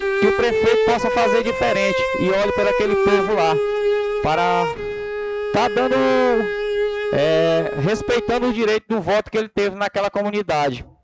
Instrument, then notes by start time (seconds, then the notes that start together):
violin
0.00 G4
0.48 A4
0.96 B4
1.43 C5
2.41 B4
2.84 G4
3.33 G#4
4.28 A#4
4.76 G#4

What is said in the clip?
que o prefeito possa fazer diferente e olhe para aquele povo lá, para tá dando é, respeitando o direito do voto que ele teve naquela comunidade.